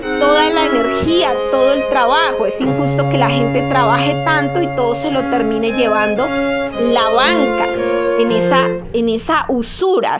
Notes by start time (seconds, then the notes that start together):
0.00 C4 D#4 G#4 F#5
0.52 C#4 E4 E5
0.81 F#4 A#4
1.04 G#3 G#4 C5 D#5
2.62 C#3 C#5 F5
5.15 C#4
5.65 C4 D#5 G#5
6.16 C#4 C#5 F5
6.71 G#3 C5 D#5
7.21 A3 F4 F5
7.76 A#3 C#5
8.04 A#4
8.28 F3 C5
8.54 A4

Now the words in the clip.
toda la energía, todo el trabajo. Es injusto que la gente trabaje tanto y todo se lo termine llevando la banca en esa, en esa usura.